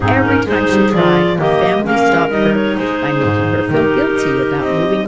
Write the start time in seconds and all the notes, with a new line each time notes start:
0.00 G#2 C4 D#4 G#4
0.21 C#4 A#4
0.45 G#3 D#4 G#4 C5
0.69 G3
0.93 F3 F4 D5
1.37 D#3 A#3 G4 D#5
1.83 A#3 C#4 A#4 F5
2.08 G#3
2.30 G3 D#4 D#5
2.54 C#5
2.77 G#3 G#4 C5
3.23 G#2
3.69 D#3 G4 A#4
4.15 D#4
4.60 C4 D#5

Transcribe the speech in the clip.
every time she tried, her family stopped her by making her feel guilty about moving